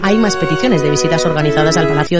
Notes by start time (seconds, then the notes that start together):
0.00 A#3 F#4 C#5 F#5
0.68 B3 B4 D#5
1.37 C#3 E4 A4 E5
1.72 G#4